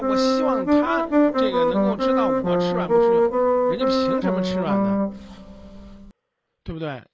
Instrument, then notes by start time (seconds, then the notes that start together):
bassoon
0.00 C4
0.65 D4
0.84 E4
1.10 D4
1.33 C4
1.51 B3
1.72 G3
1.98 C4
2.43 F3
2.87 A#3
3.30 B3
3.79 C4
4.21 F#3
4.65 G3